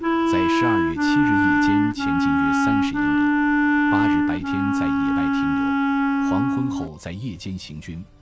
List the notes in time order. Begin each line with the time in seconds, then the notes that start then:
0.00 E4
0.94 D4
1.95 C#4
2.92 D4
4.40 C#4